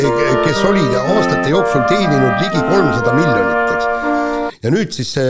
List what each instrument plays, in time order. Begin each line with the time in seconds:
0.00 bassoon A#3, clarinet F4, oboe A#4, flute D5
0.25 bassoon A3
0.50 bassoon G3, clarinet G4, flute D#5
1.01 bassoon F3, clarinet C4, oboe A4
1.50 bassoon A#3, clarinet A#3, oboe F4, flute D5
1.74 bassoon G#3
1.97 bassoon G3, oboe G4, flute D#5
2.50 bassoon A3, clarinet C4, oboe F4
2.99 bassoon A#3, clarinet A#3, flute D5
4.01 bassoon D4, flute A#4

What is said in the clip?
kes oli aastate jooksul teeninud ligi kolmsada miljonit, eks ja nüüd siis